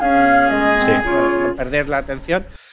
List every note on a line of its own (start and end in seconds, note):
0.00 0.50 C#4
0.00 0.76 C#4
0.00 1.56 G#4
0.00 0.50 F5
0.50 1.02 G#3
0.50 1.01 D#5
0.76 1.01 C4
1.03 1.54 C#3
1.03 1.55 F4
1.03 1.55 C#5